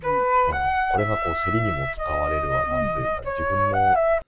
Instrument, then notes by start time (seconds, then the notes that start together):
flute
0.02 B4
0.52 F#5
0.97 E5
1.97 D#5
3.24 C#5
3.73 F#5
3.95 E5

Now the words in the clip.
うんうん。うん、これがこう競りにも使われるわ、なんというか、自分の